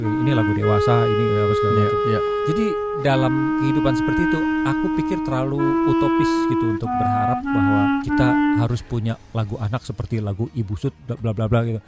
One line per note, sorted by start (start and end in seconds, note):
0.00 0.59 D#4
0.59 3.06 G#4
3.09 5.55 D#4
5.55 6.78 E4
6.80 7.41 B3
7.41 8.03 C#4
8.04 8.66 D4